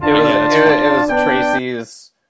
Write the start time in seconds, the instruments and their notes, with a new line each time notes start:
0.00 tuba D4, trombone F4, horn D5, trumpet A5
1.08 tuba B3, trombone D4, trumpet G5